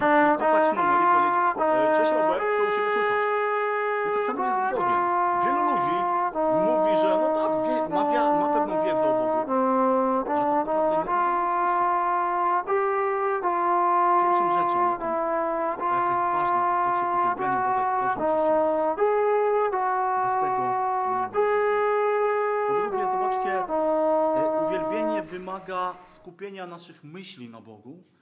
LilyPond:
\new Staff \with { instrumentName = "trombone" } { \time 4/4 \tempo 4 = 76 d'8 dis'8 f'4 dis'4 gis'4~ | gis'4. fis'8 f'2 | dis'2 d'4 dis'4 | c'4 d'8 dis'8 f'2 |
g'4 f'2 e'4 | f'2 fis'4 dis'4 | gis'4 fis'2 gis'4~ | gis'4 fis'4 dis'2 | }